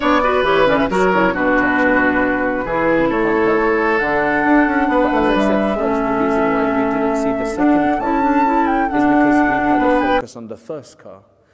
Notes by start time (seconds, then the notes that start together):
0.00 B3 D4 C#5 D5
0.23 F#4 B4
0.42 E3 G4 C#5
0.66 C#4 D5
0.77 E5
0.89 F#3 F#4 A#4 C#5
1.13 E4
1.33 B2 D4 F#4 B4
2.64 E3 E4 G#4
3.09 A3 A4 C#5
3.98 D3 D4 F#5
4.45 D4
4.67 C#4
4.87 B3 B4
5.11 A3
5.33 G3 E5
5.76 A3 C#4 A4
7.54 D4 F#5
7.99 C#4 E4 A5
8.22 D4
8.45 E4
8.66 G5
8.88 D4 F#5
9.78 B3 B4
9.99 G5